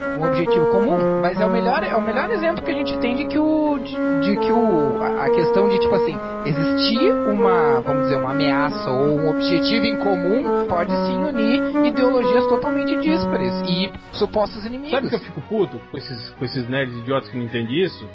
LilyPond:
\new Staff \with { instrumentName = "bassoon" } { \time 4/4 \tempo 4 = 138 cis'8 c'8 ais4 f4 fis4 | gis2 cis2~ | cis4 cis'4 a2 | ais2 gis4 cis'4 |
c'4 ais4 c'4 cis'4 | gis4 cis'2. | a8 gis8 fis4 cis'4 d'8 cis'8 | b4 cis'4 fis2 | }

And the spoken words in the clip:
um objetivo comum. Mas é o melhor, é o melhor exemplo que a gente tem de que o de, que o a questão de tipo assim existir uma vamos dizer uma ameaça ou um objetivo em comum pode sim unir ideologias totalmente díspares e supostos inimigos. Sabe que eu fico puto com esses, com esses nerds idiotas que não entendem isso?